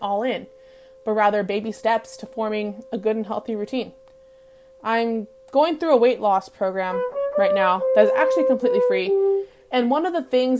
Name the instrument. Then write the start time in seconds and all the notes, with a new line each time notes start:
horn
0.00 C5
6.89 B4
7.12 C#5
7.32 D5
7.78 C5
8.61 B4
9.04 G4